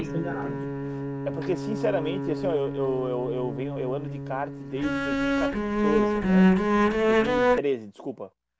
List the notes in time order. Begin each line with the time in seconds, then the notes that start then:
0.00 C#3
4.82 C#4
5.53 G#3
6.23 F#3
6.57 G#3
6.91 A3
7.25 B3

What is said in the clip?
estou enganado. Entendi. É porque, sinceramente, assim, ó, eu, eu, eu, eu, venho, eu ando de kart desde 2014, né? 2013, desculpa.